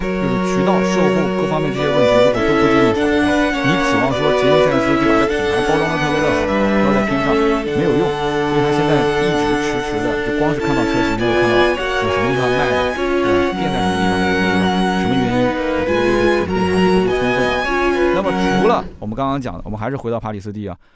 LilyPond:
<<
  \new Staff \with { instrumentName = "violin" } { \time 4/4 \tempo 4 = 102 cis''2. d''4 | e''4 fis''2 d''4 | e''4 fis''2 e''4~ | e''4 fis''2.~ |
fis''2 a''4 gis''4 | fis''8 gis''2 fis''4.~ | fis''2. gis''4 | ais''4 gis''2 fis''4 | }
  \new Staff \with { instrumentName = "violin" } { \time 4/4 ais'2. b'4 | a'4. b'8 cis''4 b'4~ | b'8 a'4. b'2 | a'1~ |
a'2. d''4 | cis''4 dis''4 cis''4 ais'4~ | ais'2 b'2 | ais'4 dis''4 cis''8 b'8 ais'4 | }
  \new Staff \with { instrumentName = "viola" } { \time 4/4 fis'1 | e'4 d'4 cis'4 fis'4 | e'4 d'2. | cis'4 d'2.~ |
d'2 e'4 f'4 | fis'2 f'4 cis'4~ | cis'2 dis'4 f'4 | fis'2 f'4 cis'4 | }
  \new Staff \with { instrumentName = "cello" } { \time 4/4 fis2. b4 | cis'4 d'4 ais4 b4 | cis'4 d'8 cis'8 b8 a8 g4 | a4 d2.~ |
d4 d'4 cis'4 b4 | ais4 b4 cis'4 fis4~ | fis2 b8 ais8 gis4 | fis4 b4 cis'4 fis4 | }
>>